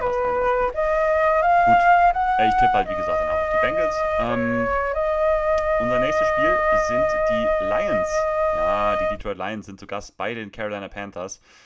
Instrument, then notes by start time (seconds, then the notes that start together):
flute
0.00 B4
0.74 D#5
1.41 F5
2.12 F#5
2.85 D#5
4.27 C#5
4.93 D#5